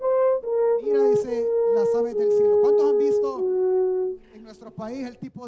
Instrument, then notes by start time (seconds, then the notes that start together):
horn
0.00 C5
0.43 A#4
0.82 G#4
1.28 A#4
2.11 G#4
3.35 F#4